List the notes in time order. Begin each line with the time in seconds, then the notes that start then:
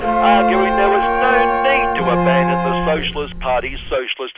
0.00 A3 F4 C5 F5
0.50 G5
1.00 A#3 C#5
1.94 F3 C5 G#5